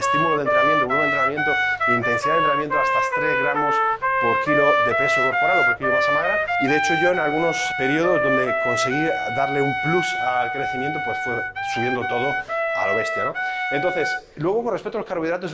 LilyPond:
\new Staff \with { instrumentName = "trumpet" } { \time 4/4 \tempo 4 = 135 cis''4 d''4 e''4 fis''4 | e''8 d''8 cis''4 c''4 b'4 | a'4 c''4 d''4 e''4 | f''4 d''4 dis''8 f''8 g''4 |
fis''2 d''4 e''4 | fis''1~ | fis''2 g''4 fis''4 | e''2 fis''2 | }